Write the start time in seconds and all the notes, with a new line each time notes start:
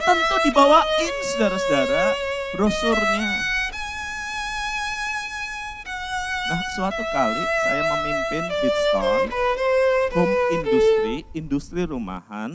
0.00 E5
0.53 D#5
1.05 C#5
2.66 D#5
2.92 E5
3.18 F#5
3.72 G#5
5.85 F#5
6.90 E5
8.49 D5
9.00 C5
9.31 B4
9.57 C5
10.10 B4
10.64 A4